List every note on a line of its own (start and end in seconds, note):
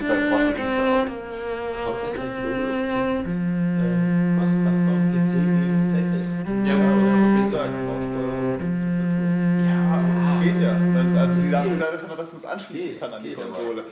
0.00 0.54 D4
0.57 1.07 C4
1.07 2.14 A#3
2.16 3.23 C4
3.25 6.45 F3
6.45 7.52 G3
7.52 8.59 C3
8.60 11.81 F3